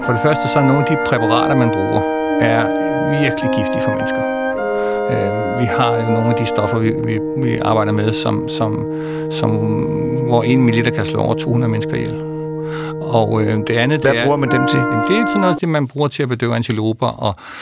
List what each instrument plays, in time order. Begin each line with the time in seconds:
0.00 tuba A#3, trombone D4, horn A#4, trumpet F5
1.15 tuba D#4, trombone D#4, trumpet G5
2.28 tuba D4
3.39 tuba C4, horn C5, trumpet G#5
3.98 trumpet G5
4.56 tuba G#3, trumpet F5
5.66 tuba A#3, trombone D4, horn A#4
6.79 tuba D#3, trombone D#4, trumpet G5
13.33 tuba D#4
14.44 tuba D4, trombone F4, trumpet F5